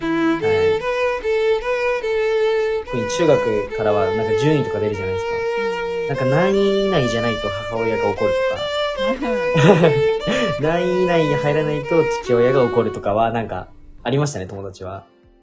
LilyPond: \new Staff \with { instrumentName = "violin" } { \time 4/4 \tempo 4 = 147 e'4 a'4 b'4 a'4 | b'4 a'2 b'4~ | b'4 a'2. | ais'2. c''4 |
d''2. ais'4 | c''4 d''4 c''8 b'4. | a'4 d''4 b'2~ | b'4 ais'4 fis'2 | }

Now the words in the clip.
んうんはい特に中学からはなんか順位とか出るじゃないですか。うんうんなんか何位以内じゃないと母親が怒るとか、う ん何位以内に入らないと父親が怒るとかはなんかありましたね、友達は。